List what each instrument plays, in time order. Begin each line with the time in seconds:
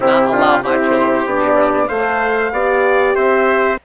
0.00 bassoon C3, horn C4, trumpet E4, flute G4
0.32 horn D4, trumpet F4
0.63 bassoon C4, horn E4, trumpet G4, flute C5
1.25 bassoon B3, horn D4, flute D5
1.88 bassoon A3, horn A4, trumpet C5, flute F5
2.51 bassoon B3, horn G4, trumpet D5
3.14 bassoon C4, trumpet C5, flute E5